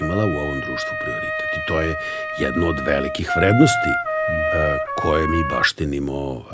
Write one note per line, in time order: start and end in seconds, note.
0.00 3.21 D#5
3.27 4.04 F5
4.04 4.85 D#5
4.86 5.67 C#5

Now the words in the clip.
imala u ovom društvu prioritet. I to je jedno od velikih vrednosti mm. a, koje mi baštinimo